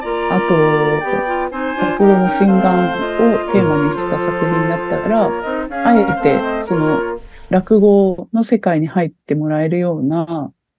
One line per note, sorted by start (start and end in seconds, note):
0.00 1.02 A#3
0.00 1.01 F4
0.00 1.48 D5
0.00 1.00 A#5
1.00 1.51 B3
1.00 1.26 G4
1.00 1.49 G5
1.26 1.50 F4
1.51 1.75 C4
1.51 1.75 D#4
1.51 2.00 C5
1.51 1.98 G#5
1.75 1.97 D4
1.75 2.00 F4
1.97 2.22 D#4
1.97 2.20 G4
1.97 2.46 A#4
1.97 2.47 G5
2.20 2.47 C#4
2.20 2.45 D#4
2.46 3.45 A3
2.46 2.97 C4
2.46 3.44 C5
2.46 2.96 F5
2.97 5.43 F4
2.97 3.47 D#5
3.46 3.95 A#3
3.46 3.96 A#4
3.46 3.95 C#5
3.95 5.18 F3
3.95 5.15 A4
3.95 5.18 C5
5.15 5.43 A#3
5.15 5.64 A#4
5.15 5.41 C#5
5.41 5.68 C4
5.41 5.68 D#4
5.41 5.66 D#5
5.68 6.17 C#4
5.68 6.16 C#4
5.68 5.93 G#4
5.68 6.42 F5
5.93 6.15 A#4
6.15 6.68 A3
6.15 6.65 C4
6.15 6.64 C5
6.42 6.66 D#5
6.66 7.19 A#3
6.66 7.17 F4
6.66 7.15 A#4
6.66 7.16 C#5